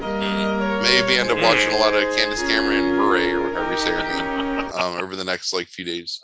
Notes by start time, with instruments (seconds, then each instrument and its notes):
0.00 double bass G3, viola A#3, oboe A#4, violin D#5
0.59 violin C#5
1.19 double bass G#3, viola D#4, oboe G#4, violin C5
2.36 double bass C#4, viola F4, violin A#4
3.53 viola D#4, double bass D#4, oboe G4
4.10 viola C#4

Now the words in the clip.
Mm. maybe end up watching a lot of Candace Cameron Bure or however you say her name um, over the next like few days.